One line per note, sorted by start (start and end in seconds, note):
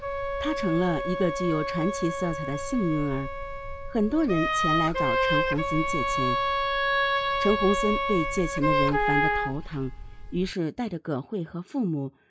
0.00 4.28 C#5
4.28 4.89 D#5
4.94 5.55 C5
5.57 8.61 C#5
8.61 8.91 C5
8.91 9.53 G#4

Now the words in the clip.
他成了一个具有传奇色彩的幸运儿，很多人前来找陈洪森借钱。陈洪森被借钱的人烦得头疼，于是带着葛慧和父母